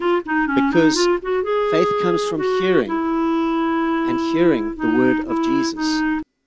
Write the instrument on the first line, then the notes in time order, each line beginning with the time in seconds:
clarinet
0.00 F4
0.25 D#4
0.47 C#4
0.71 D#4
0.94 F4
1.21 F#4
1.43 G#4
2.35 F#4
2.86 E4
4.76 D#4
5.25 E4
5.73 D#4